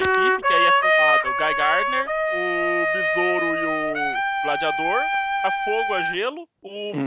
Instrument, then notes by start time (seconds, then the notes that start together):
trumpet
0.00 F#4
0.43 C#5
0.82 D#5
1.24 C#5
2.06 D#5
3.95 F#5
4.14 G5